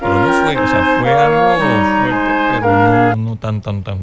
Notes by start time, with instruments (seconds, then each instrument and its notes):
0.00 bassoon C#4, clarinet F4, oboe A#4, flute F5
0.27 flute G5
0.51 bassoon C4, clarinet D#4, oboe C5, flute G#5
1.04 bassoon A#3, clarinet A#3, oboe C#5, flute F5
1.56 bassoon G3, clarinet D#4, flute A#5
2.08 bassoon G#3, oboe C5, flute G#5
2.61 bassoon A#3, clarinet D4, oboe A#4, flute F5
2.91 oboe G#4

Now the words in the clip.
Pero no fue, o sea, fue algo fuerte, pero no, no tan, tan, tan.